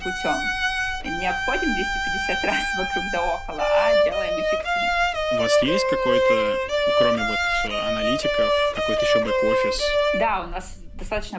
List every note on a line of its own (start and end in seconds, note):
0.00 1.03 F#5
1.04 3.58 G5
3.58 4.10 D5
4.11 4.63 D#5
4.64 5.14 F5
5.14 5.38 D#5
5.38 5.64 D5
5.66 6.68 C5
6.68 7.17 D5
7.17 7.68 F5
7.70 8.21 D#5
8.22 8.73 D5
8.75 8.98 D#5
8.98 9.24 D5
9.26 9.77 C5
9.79 10.30 D5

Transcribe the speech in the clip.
путем. Не обходим 250 раз вокруг да около, а делаем эффективно. У вас есть какой-то кроме вот э, аналитиков, какой-то еще бэк-офис? Да, у нас достаточно